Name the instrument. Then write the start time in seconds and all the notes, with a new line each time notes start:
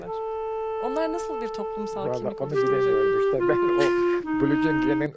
clarinet
0.00 A4
2.53 G4
3.37 F4
4.22 D#4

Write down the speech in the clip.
Evet. Onlar nasıl bir toplumsal Vallahi kimlik onu bilemiyorum işte. Ben o Blue Jean giyenin